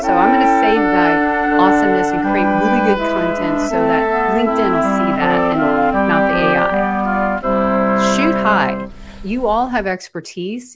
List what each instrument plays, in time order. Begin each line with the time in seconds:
0.00 bassoon C#4, clarinet E4, oboe A4, flute G5
0.73 bassoon D4, clarinet D4, flute F#5
1.49 bassoon D3
2.22 bassoon G3, oboe B4, flute G5
2.96 bassoon G#3, clarinet E4, flute E5
3.37 clarinet D4
3.69 bassoon A3, clarinet C4, oboe A4
4.09 clarinet B3
4.44 clarinet C4, oboe E4
4.82 bassoon G3
5.17 bassoon F3, oboe A4, flute D5
5.53 bassoon D3, oboe F4, flute E5
5.75 flute F5
5.91 bassoon G3, oboe G4, flute D5
6.31 bassoon F3
6.68 bassoon G3, clarinet B3
7.04 oboe F4
7.40 bassoon C3, clarinet G3, oboe E4, flute C5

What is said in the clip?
So I'm going to save that awesomeness and create really good content so that LinkedIn will see that and not the AI. Shoot high. You all have expertise.